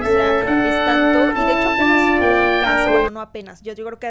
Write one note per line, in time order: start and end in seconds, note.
0.00 0.47 A3
0.00 0.46 C#4
0.00 1.78 A4
0.00 0.44 E5
0.46 1.35 D4
0.46 1.34 D4
0.46 1.34 F#5
1.34 1.77 C#4
1.34 1.77 E4
1.34 2.20 A5
1.77 2.20 D4
1.77 2.64 F4
1.77 2.65 D5
2.20 2.86 A#3
2.20 3.08 G5
2.64 3.07 D4
2.64 2.87 A#4
2.87 3.08 A3
2.87 3.08 C5